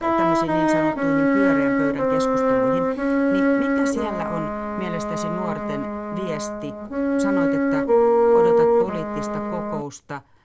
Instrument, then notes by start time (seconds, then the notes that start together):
bassoon
0.00 E4
0.46 D#4
0.95 C#4
1.97 C4
2.96 C#4
3.95 G#3
6.89 C#4
7.86 A#3
8.87 G#3